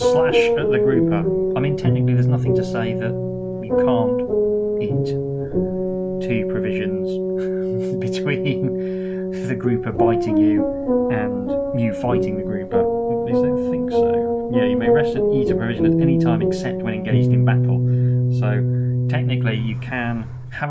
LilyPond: \new Staff \with { instrumentName = "tuba" } { \time 4/4 \tempo 4 = 98 b8 ais8 gis8 e8 fis4 b,4 | fis2 b4 gis4 | cis4 fis2.~ | fis2.~ fis8. fis'16~ |
fis'16 f'8 dis'8 cis'8 b4 cis'4 fis16~ | fis8. ais4 b4 ais4 b16~ | b16 ais8 gis8 fis8 e4 fis4~ fis16 | b,1 | }